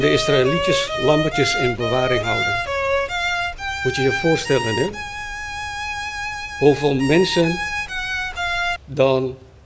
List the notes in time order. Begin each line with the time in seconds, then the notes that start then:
0.00 D#5
0.44 C#5
0.87 D#5
1.31 F5
1.79 D#5
2.23 F5
2.66 C#5
3.08 F5
3.58 G5
4.44 A#5
4.93 G#5
6.99 A#5
7.42 G#5
7.88 F#5
8.36 F5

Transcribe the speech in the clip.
de Israëlietjes lammetjes in bewaring houden. Moet je je voorstellen, hè? Hoeveel mensen dan